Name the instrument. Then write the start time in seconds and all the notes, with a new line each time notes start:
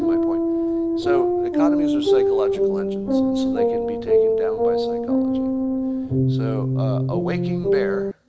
tuba
0.00 E4
1.04 F4
1.52 D4
2.04 G4
2.55 G3
3.07 C4
3.55 A#3
4.06 A3
4.57 A#3
5.07 C4
6.10 C3
7.11 F3
7.63 G3